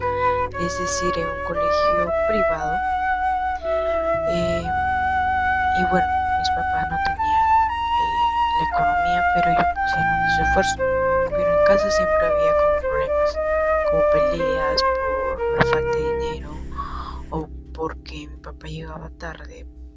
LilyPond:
\new Staff \with { instrumentName = "flute" } { \time 4/4 \tempo 4 = 117 b'4 cis''2 d''4 | e''4 fis''2 e''4~ | e''4 fis''2.~ | fis''4. g''8 a''4 ais''4~ |
ais''4 f''2 g''4~ | g''4 c''4 d''4 dis''4 | d''4 c''8 d''8 dis''4 d''4 | c''2 ais'2 | }